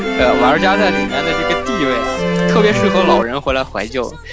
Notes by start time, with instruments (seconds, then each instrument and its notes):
0.00 cello A3, viola C4, violin A4 F5
0.29 cello D4
0.54 cello G3, viola D4, violin B4 G5
1.08 cello B3, viola G4, violin D5 F5
1.63 cello C4, violin C5 E5
2.15 cello F3, viola A4, violin D5
2.71 cello G3, viola G4, violin B4
2.94 viola F4